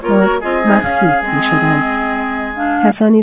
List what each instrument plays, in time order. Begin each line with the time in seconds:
0.00 bassoon A#3, clarinet F4, oboe A#4, flute C#5
0.18 clarinet F#4
0.40 bassoon C4, clarinet F4, oboe G#4, flute D#5
0.63 clarinet D#4
0.80 clarinet C#4, bassoon C#4, flute F5
1.21 bassoon G#3, clarinet C4, flute D#5
2.55 clarinet D4, flute F5